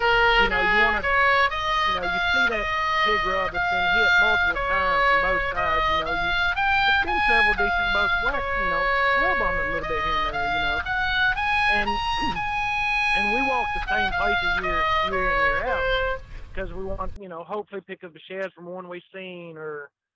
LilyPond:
\new Staff \with { instrumentName = "oboe" } { \time 4/4 \tempo 4 = 119 ais'4 gis'4 cis''4 dis''4 | f''4 dis''2 f''4~ | f''4 cis''2 dis''4 | f''4 g''4 gis''4 f''4~ |
f''8 cis''2. dis''8~ | dis''8 f''4 fis''4 gis''4 ais''8~ | ais''8 gis''2. fis''8 | f''4 dis''4 cis''4 c''4 | }